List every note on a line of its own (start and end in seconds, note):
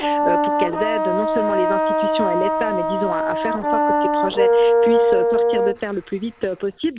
0.00 0.71 D4
0.74 3.60 D#4
3.61 4.32 D4
4.32 5.75 A#3